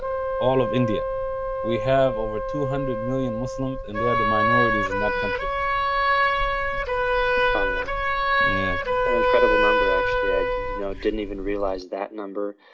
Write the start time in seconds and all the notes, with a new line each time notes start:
0.00 C5
3.93 C#5
4.90 B4
5.38 C#5
6.87 B4
7.86 C#5
8.85 B4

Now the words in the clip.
all of India. We have over 200 million Muslims, and they are the minorities in that country. SubhanAllah. Yeah, an incredible number. Actually, I you know didn't even realize that number.